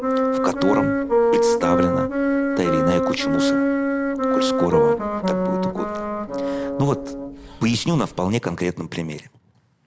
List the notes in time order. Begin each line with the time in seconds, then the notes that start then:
0.00 C4
0.53 C#4
1.08 A#3
1.59 C4
2.08 C#4
2.63 C4
3.17 C#4
4.17 C4
4.70 A#3
4.98 G#3
5.21 F#3
5.74 G#3
6.27 C#3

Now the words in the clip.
в котором представлена та или иная куча мусора, коль скоро вам так будет угодно. Ну вот, поясню на вполне конкретном примере.